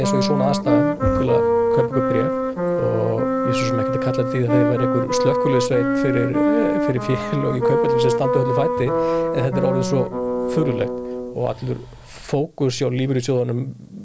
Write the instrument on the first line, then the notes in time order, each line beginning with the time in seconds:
bassoon
0.00 G3
0.63 D4
0.98 C4
1.26 A#3
1.90 C4
2.55 F3
3.15 C4
4.46 D4
4.75 C4
5.06 B3
5.70 C#4
6.32 D4
6.95 G#3
7.59 A#3
8.20 B3
8.85 E3
9.51 F#3
10.09 B2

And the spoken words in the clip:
eins og í svona aðstæðum til að kaupa ykkur bref og ég svo sem ekki að kalla því að þeir verða einhver slökkulegsveit fyrir, eh, fyrir félög í kaupöldin sem standi öllu fæti en þetta er orðið svo furulegt og allur fókus hjá lífur í sjóðunum